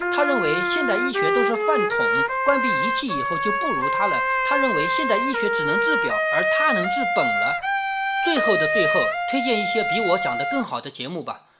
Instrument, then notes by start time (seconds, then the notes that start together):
trumpet
0.00 F4
1.14 G4
1.53 G#4
1.90 A#4
2.28 C5
3.08 C#5
3.81 C5
5.33 A#4
6.09 D#5
6.83 F5
7.62 G5
8.35 D#5
9.11 F5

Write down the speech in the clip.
他认为现代医学都是饭桶，关闭仪器以后就不如他了。他认为现代医学只能治表，而他能治本了。最后的最后，推荐一些比我讲的更好的节目吧。